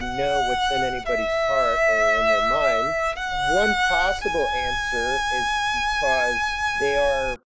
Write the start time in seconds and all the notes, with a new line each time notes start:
0.00 F#5
1.05 E5
3.15 F#5
4.21 G#5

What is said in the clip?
know what's in anybody's heart or in their mind. One possible answer is because they are